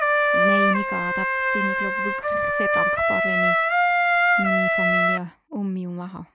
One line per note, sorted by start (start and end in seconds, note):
0.00 0.73 D5
0.73 2.22 C5
2.23 2.96 D5
2.96 3.70 E5
3.70 4.44 F5
4.44 5.18 E5